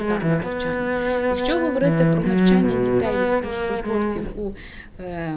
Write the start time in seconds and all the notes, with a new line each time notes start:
0.00 G#3
0.21 E3
0.42 B3
1.81 E3
2.25 F#3
2.64 B2
3.03 B3
3.43 A#3
3.83 G#3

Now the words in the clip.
так на навчання. Якщо говорити про навчання дітей військовослужбовців у е,